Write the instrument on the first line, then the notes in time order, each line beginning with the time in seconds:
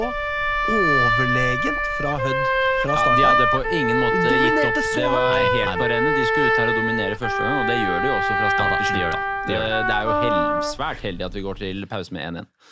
oboe
0.00 D5
2.17 C5
2.87 D5
3.62 A4
5.01 B4
5.74 A4
7.21 G4
9.69 F#4
10.04 D4